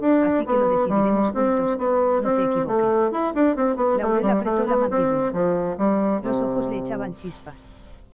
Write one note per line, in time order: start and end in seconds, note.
0.00 0.44 D4
0.46 0.88 B3
0.88 1.33 G3
1.33 1.78 C4
1.78 2.22 B3
2.23 2.66 C4
2.66 3.11 A3
3.11 3.33 E4
3.34 3.56 D4
3.56 3.76 C4
3.76 3.98 B3
4.02 4.21 A3
4.21 4.43 G3
4.44 4.65 A3
4.65 4.88 B3
4.90 5.32 C4
5.32 5.77 F3
5.77 6.21 G3
6.21 7.10 C3